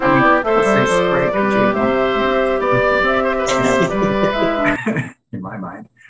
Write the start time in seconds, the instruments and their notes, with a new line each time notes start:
0.00 bassoon C4, clarinet E4, oboe G4, flute C5
0.19 bassoon B3, flute D5
0.43 bassoon A3, clarinet A4, oboe C5, flute E5
0.63 bassoon G3
0.87 bassoon F3, flute D5
1.31 bassoon G3, clarinet G4, oboe B4
1.73 bassoon C3, oboe C5, flute E5
2.16 bassoon C4
2.59 bassoon B3, oboe D5, flute D5
3.02 bassoon C4, flute E5
3.23 oboe C5
3.38 oboe B4
3.47 bassoon C3, oboe C5
3.88 bassoon G3, oboe B4, flute D5
4.32 bassoon G#3, clarinet E4, flute E5
4.57 clarinet D4